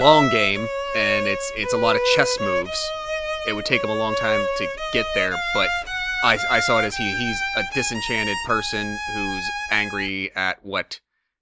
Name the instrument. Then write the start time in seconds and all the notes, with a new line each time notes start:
violin
0.00 E5
0.54 C#5
1.62 B4
2.37 C#5
2.65 D#5
3.71 C#5
4.77 D#5
5.30 F5
5.86 F#5
6.35 F5
6.91 G5
7.71 G#5
7.94 A#5
8.49 G#5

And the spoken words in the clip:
long game and it's it's a lot of chess moves. It would take him a long time to get there, but I I saw it as he he's a disenchanted person who's angry at what